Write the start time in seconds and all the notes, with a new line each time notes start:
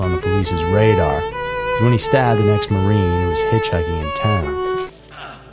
0.02 F#4
0.21 G#4
0.44 A4
1.31 B4
2.02 A4
2.23 G#4
2.69 A4
4.02 C#5
4.43 F#4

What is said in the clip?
on the police's radar was when he stabbed an ex Marine who was hitchhiking in town.